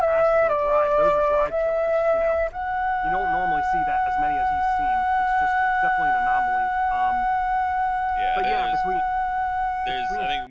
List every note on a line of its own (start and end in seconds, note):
0.00 0.49 E5
0.49 1.49 D5
1.49 2.49 E5
2.51 10.47 F#5